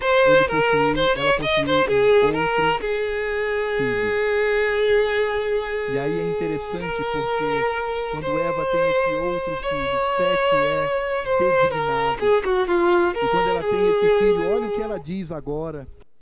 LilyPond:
\new Staff \with { instrumentName = "violin" } { \time 4/4 \tempo 4 = 128 c''4 ais'4 c''8 cis''8 dis''8 c''8 | gis'4 ais'4 gis'2~ | gis'1~ | gis'2~ gis'8 ais'4.~ |
ais'4. c''2~ c''8~ | c''8 cis''2.~ cis''8 | c''4 ais'4 gis'8 fis'8 f'4 | ais'4 gis'2. | }